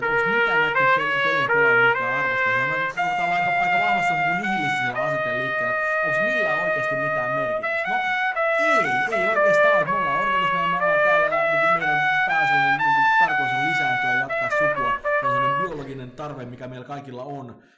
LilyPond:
\new Staff \with { instrumentName = "trumpet" } { \time 4/4 \tempo 4 = 122 ais'4. c''8 cis''4 ais'4 | c''2 f''2~ | f''4 fis''4 dis''2~ | dis''2.~ dis''8 e''8 |
fis''4 e''4 fis''8 e''8 d''4 | cis''2 d''4 e''4 | fis''4 g''4 a''4 fis''4~ | fis''4 e''8 d''8 cis''8 d''8 cis''4 | }